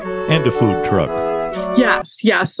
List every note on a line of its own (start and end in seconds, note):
0.00 0.25 F#3
0.00 1.03 F#4
0.00 1.04 A4
0.00 0.51 C#5
0.25 0.51 E3
0.51 1.04 D3
0.51 1.03 F#5
1.04 1.53 E3
1.04 1.54 B3
1.04 1.51 G#4
1.04 1.56 E5
1.51 1.79 F#3
1.51 1.79 A3
1.51 2.02 F#4
1.51 2.02 D5
1.82 2.02 G#3
1.82 2.02 B3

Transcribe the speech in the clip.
And a food truck. Yes, yes.